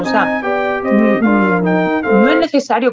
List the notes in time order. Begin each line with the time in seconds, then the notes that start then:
0.00 C4 D#4 D#5 G#5
0.42 B3 G4 D5 G5
0.82 C4 C5 D#5
1.21 D4 F4 A#4 F5
1.62 D#4 G5
2.02 A3 C4 C5 F5